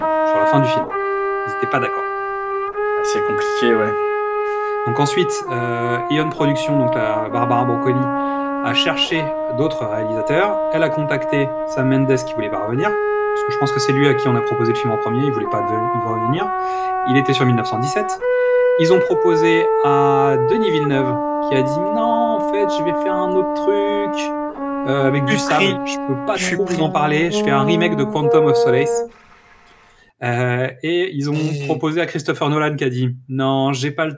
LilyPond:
\new Staff \with { instrumentName = "trombone" } { \time 4/4 \tempo 4 = 66 dis'4 g'2 gis'4~ | gis'2 f'4 dis'4 | cis'2 dis'2~ | dis'2 gis'2~ |
gis'4 f'4 fis'2 | b'4 a'2 d'4~ | d'2. cis'4~ | cis'4 fis4 gis4 ais4 | }